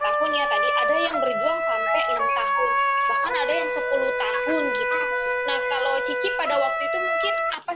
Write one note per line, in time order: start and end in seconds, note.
0.00 1.07 D5
1.12 2.18 E5
2.18 3.25 C#5
3.28 6.44 B4
6.44 7.51 E5